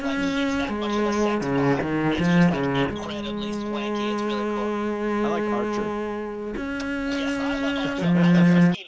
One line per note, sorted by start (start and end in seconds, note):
0.00 0.68 C#4
0.68 1.41 G#3
1.41 1.77 C#3
1.81 2.18 D#3
2.18 2.52 F3
2.52 2.89 C#3
2.89 6.55 G#3
6.56 8.01 C#4
8.01 8.74 F3